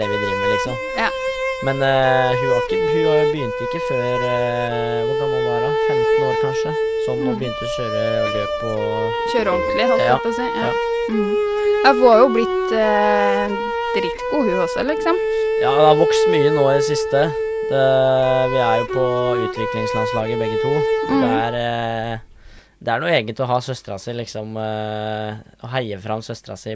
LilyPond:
\new Staff \with { instrumentName = "violin" } { \time 4/4 \tempo 4 = 89 b'4 c''2 b'4 | a'4 b'2 a'4~ | a'2. d''4~ | d''4 ais'4 c''4 ais'4~ |
ais'8 gis'4. fis'4 b'4 | ais'4 b'4 a'2~ | a'2. b'4 | fis'4 b'4 a'2 | }